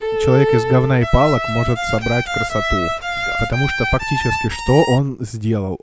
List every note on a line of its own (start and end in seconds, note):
0.00 1.00 A4
1.00 1.75 E5
1.75 2.00 F5
2.01 2.26 G5
2.26 2.49 F5
2.49 2.99 E5
3.01 3.51 F5
3.52 3.99 G5
3.99 4.49 A5
4.49 4.99 A#5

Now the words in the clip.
человек из говна и палок может собрать красоту. Да. Потому что фактически что он сделал?